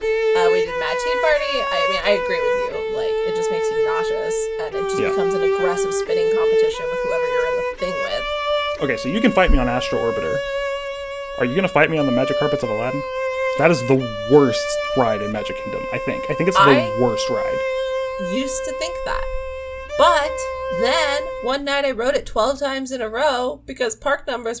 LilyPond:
\new Staff \with { instrumentName = "violin" } { \time 4/4 \tempo 4 = 89 a'4 b'4 cis''4 b'4 | a'2. g'4~ | g'4 a'4 b'4. cis''8 | d''4 cis''2.~ |
cis''4.~ cis''16 d''4 c''4~ c''16~ | c''8. d''2 c''4~ c''16~ | c''1~ | c''4. d''8 c''2 | }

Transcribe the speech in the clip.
Uh, we did Mad Tea Party. I mean, I agree with you. Like, it just makes you nauseous, and it just Yeah. becomes an aggressive spinning competition with whoever you're in the thing with. Okay, so you can fight me on Astro Orbiter. Are you gonna fight me on the Magic Carpets of Aladdin? That is the worst ride in Magic Kingdom, I think. I think it's the I- worst ride. Used to think that, but then one night I rode it twelve times in a row because park numbers